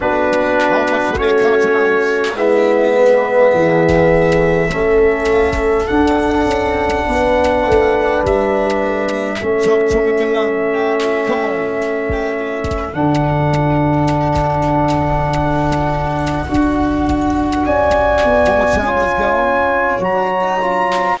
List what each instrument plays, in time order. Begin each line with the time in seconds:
0.00 tuba B3, trombone D4, horn F#4, trumpet B4
1.16 tuba A3, trombone C#4, trumpet C#5
2.33 tuba G#3, trombone B3, horn E4, trumpet E5
2.94 horn B4
3.53 tuba E3, horn G#4
4.70 tuba A3, trombone C#4, horn A4
5.87 trombone D4, tuba D4, trumpet F#5
6.45 tuba C#4
7.06 tuba B3, horn B4
7.66 tuba A3
8.22 tuba G3, trumpet E5
9.39 tuba A3, trombone C#4, horn A4
12.93 tuba D3, trombone D4, trumpet F#5
16.47 tuba D4, trombone F#4
17.65 tuba C#4, horn D5, trumpet G#5
18.24 tuba B3
18.78 tuba C#4, trombone F4
18.85 horn C#5
19.99 tuba F#3, trombone F#4, trumpet A#5
20.61 trombone F4